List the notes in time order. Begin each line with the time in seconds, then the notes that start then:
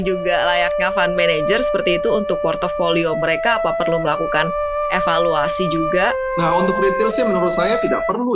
0.00 D5
3.04 E5
4.04 D5
6.08 C5
7.10 E5